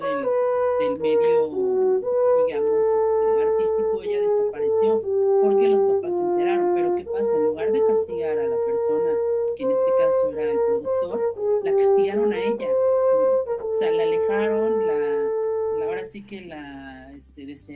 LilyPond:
\new Staff \with { instrumentName = "horn" } { \time 4/4 \tempo 4 = 119 cis''8 b'4. ais'4 fis'4 | b'4 a'2. | gis'4 a'4 g'2 | f'2 ais'4 a'4 |
ais'2. c''4~ | c''8 ais'4 c''8 ais'8 gis'8 g'4 | gis'8 ais'8 c''4.~ c''16 ais'16 a'4~ | a'1 | }